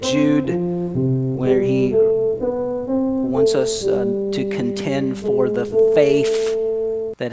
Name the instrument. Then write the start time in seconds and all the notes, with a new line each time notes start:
tuba
0.02 C4
0.47 F3
0.94 C3
1.44 G3
1.91 A3
2.40 B3
2.87 C4
3.34 A3
3.81 G3
5.22 G#3
5.71 A3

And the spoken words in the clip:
Jude, where he wants us uh, to contend for the faith that